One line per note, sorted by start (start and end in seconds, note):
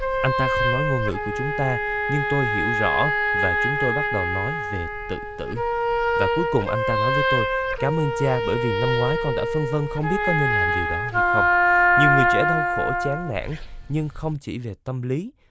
0.00 1.11 C5
1.13 5.56 G#4
5.56 6.65 A#4
6.65 7.76 C5
7.78 10.00 A#4
10.02 11.12 G#4
11.12 13.34 F4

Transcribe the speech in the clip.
Anh ta không nói ngôn ngữ của chúng ta, nhưng tôi hiểu rõ và chúng tôi bắt đầu nói về tự tử. Và cuối cùng anh ta nói với tôi, cảm ơn cha bởi vì năm ngoái con đã phân vân không biết có nên làm điều đó hay không. Nhiều người trẻ đau khổ chán nản, nhưng không chỉ về tâm lý.